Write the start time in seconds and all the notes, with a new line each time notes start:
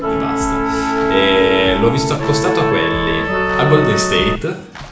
0.00 A2 C#4 E4 A4
2.17 A3 E4 A4 C#5
2.74 G#3
3.27 F#3 F#4 D#5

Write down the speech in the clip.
E basta. E l'ho visto accostato a quelli. A Golden State.